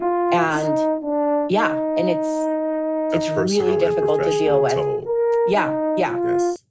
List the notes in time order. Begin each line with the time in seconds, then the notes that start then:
0.00 F4
0.53 D#4
1.01 D4
1.51 D#4
3.50 G#4
5.05 A#4
5.55 D#4
6.05 F4